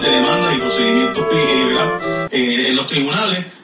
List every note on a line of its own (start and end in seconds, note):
0.00 0.57 A#3
0.00 0.59 D4
0.00 0.57 F4
0.00 0.58 D5
0.58 1.14 G3
0.58 1.16 G4
0.58 1.14 A#4
0.58 1.14 E5
1.14 1.45 A3
1.14 1.71 E4
1.14 2.00 A4
1.14 1.71 C#5
1.45 1.73 G3
1.71 2.00 F3
1.71 2.00 F4
1.71 1.99 D5
1.99 2.28 E3
1.99 2.28 G4
1.99 2.28 C#5
1.99 2.27 E5